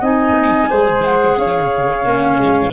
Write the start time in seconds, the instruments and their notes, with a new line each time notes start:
0.00 tuba C4, clarinet D#4, flute D#5 G#5
0.69 tuba G#3, clarinet G#4, flute C5
1.04 flute F#5
1.37 tuba C#4, flute C#5 F5
2.04 tuba A#3, clarinet C#4
2.37 tuba G#3